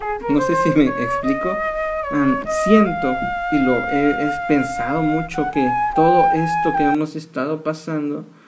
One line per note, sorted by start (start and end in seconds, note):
0.00 0.20 G#4
0.21 0.37 A#4
0.37 0.78 C5
0.85 1.22 C#5
1.22 2.03 D#5
2.03 2.44 C#5
2.45 2.84 D#5
2.84 5.29 F5
5.31 5.52 F#5
5.53 5.93 G#5
5.94 6.34 G5
6.34 6.75 G#5
6.75 6.95 G5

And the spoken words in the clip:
no sé si me explico siento y lo he, pensado mucho que todo esto que hemos estado pasando